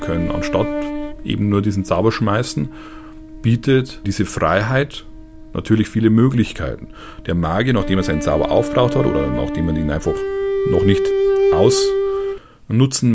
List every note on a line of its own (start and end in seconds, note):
0.00 1.12 D4
1.12 7.75 D#4
7.78 10.04 D4
10.04 12.35 G4